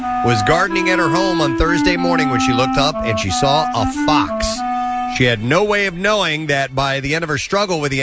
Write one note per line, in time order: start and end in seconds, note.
0.00 0.65 B3
0.67 1.63 E4
1.63 1.94 D4
1.94 2.91 C4
2.91 3.23 A3
3.26 3.75 B3
3.75 3.92 C4
3.93 4.26 D4
4.26 4.54 A3
4.54 5.20 B3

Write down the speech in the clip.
was gardening at her home on Thursday morning when she looked up and she saw a fox. She had no way of knowing that by the end of her struggle with the